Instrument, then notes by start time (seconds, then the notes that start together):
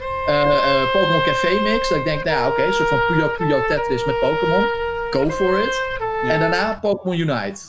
oboe
0.00 C5
2.28 A#4
3.39 A4
3.76 A#4
5.28 C5
6.00 A4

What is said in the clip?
Eh, Pokémon Café Mix. Dat ik denk, nou ja, oké. een soort van Puyo Puyo Tetris met Pokémon. Go for it. Ja. En daarna Pokémon Unite.